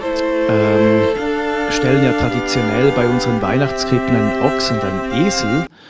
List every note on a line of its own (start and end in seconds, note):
0.00 1.15 A3
0.00 1.14 E4
0.00 2.26 A4
0.00 1.14 C5
1.14 3.41 D4
1.14 2.28 D4
1.14 3.41 F5
2.27 3.41 B3
2.27 5.67 G4
3.41 5.67 C4
3.41 5.09 E5
5.09 5.66 F5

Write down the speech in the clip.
ähm, stellen ja traditionell bei unseren Weihnachtskrippen einen Ochs und einen Esel